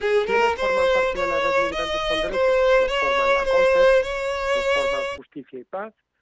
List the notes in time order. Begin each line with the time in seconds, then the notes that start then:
0.00 G#4
0.26 A#4
0.57 C5
1.16 C#5
1.72 D#5
2.32 C5
2.88 C#5
3.45 C5
4.02 C#5